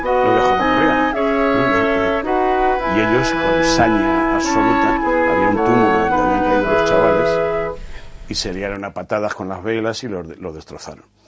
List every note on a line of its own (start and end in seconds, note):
0.00 0.55 B3
0.00 0.57 F#4
0.00 1.14 D#5
0.00 0.60 F#5
0.57 1.13 C4
0.57 1.12 D#4
0.57 1.12 G#5
1.12 2.22 C#4
1.12 1.67 G#4
1.12 2.24 C#5
1.12 2.22 E5
1.69 2.23 A4
2.22 2.77 D#4
2.22 2.78 F#4
2.22 4.44 B4
2.22 2.80 F#5
2.78 3.32 E4
2.78 6.08 E4
2.78 4.44 G#5
3.32 3.87 E3
3.89 4.43 E4
4.43 4.98 C#4
4.43 4.99 C#5
4.43 4.97 A5
4.97 5.52 B3
4.97 5.55 G#4
4.97 5.53 G#5
5.52 6.07 A3
5.52 6.10 C#5
5.52 6.62 F#5
6.08 6.64 B3
6.08 6.63 D#4
6.08 7.76 B4
6.62 7.74 E3
6.62 7.75 G#4
6.62 7.72 E5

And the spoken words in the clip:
no veía cómo corríamos. Y ellos, con saña absoluta, había un túmulo donde habían caído los chavales y se liaron a patadas con las velas y los, destrozaron.